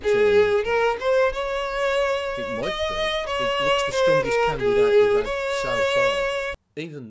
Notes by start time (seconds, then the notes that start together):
0.03 G#4
0.64 A#4
1.00 C5
1.32 C#5
2.62 D#5
3.26 C#5
3.91 C5
4.23 A#4
4.59 G#4
5.24 C#5